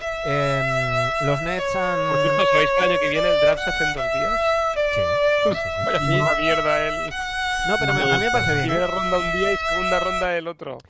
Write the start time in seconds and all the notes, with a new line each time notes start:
0.00 E5
1.58 C#5
3.14 D5
3.57 F#5
3.97 E5
4.75 D5
5.54 E5
7.11 F#5
8.68 E5